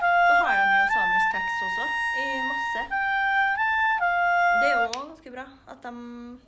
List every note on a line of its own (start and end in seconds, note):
0.00 0.44 F5
0.45 0.89 G5
0.89 1.32 A5
1.32 2.87 A#5
2.89 3.56 G5
3.56 3.99 A5
3.99 4.88 F5